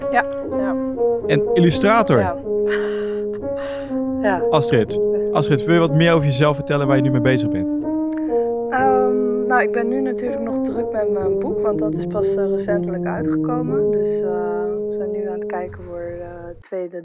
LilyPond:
\new Staff \with { instrumentName = "tuba" } { \time 4/4 \tempo 4 = 123 cis'4 c'4 ais8 gis8 ais8 c'8 | cis'4 gis2 cis'4 | c'4 ais4 gis2 | cis'2 d'2 |
dis'4 ais4 gis2~ | gis4 cis'8 c'8 ais8 gis8 g8 gis8 | dis8 f8 g4 f4 dis4 | gis1 | }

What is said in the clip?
Ja, ja. En illustrator. Ja. Ja. Astrid, Astrid, wil je wat meer over jezelf vertellen waar je nu mee bezig bent? Um, nou, ik ben nu natuurlijk nog druk met mijn boek, want dat is pas uh, recentelijk uitgekomen. Dus uh, we zijn nu aan het kijken voor de tweede